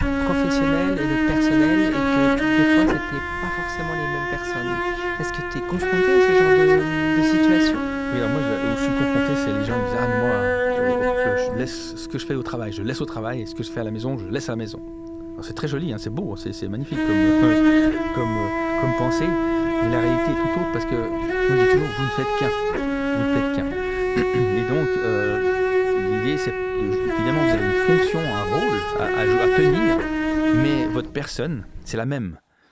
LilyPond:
\new Staff \with { instrumentName = "cello" } { \time 4/4 \tempo 4 = 62 cis'4 dis'4 cis'8 dis'8 f'4~ | f'2 fis'4 dis'4 | cis'2 b2 | e'1~ |
e'4. dis'4 e'4.~ | e'2 fis'8 gis'4 cis'8~ | cis'8 fis'2.~ fis'8 | e'8 fis'8 gis'4 fis'8. e'16 dis'4 | }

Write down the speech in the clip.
professionnel et le personnel et que des fois c'était pas forcément les mêmes personnes. Est-ce que tu es confronté à ce genre de, de situation? Oui, alors moi où je suis confronté, c'est les gens qui me disent ah mais moi je laisse ce que je fais au travail, je laisse au travail et ce que je fais à la maison, je laisse à la maison. C'est très joli, hein, c'est beau, c'est magnifique comme comme comme pensée, mais la réalité est tout autre parce que moi je dis toujours vous ne faites qu'un, vous ne faites qu'un. Et donc euh, l'idée, c'est évidemment, vous avez une fonction, un rôle à, tenir, mais votre personne, c'est la même.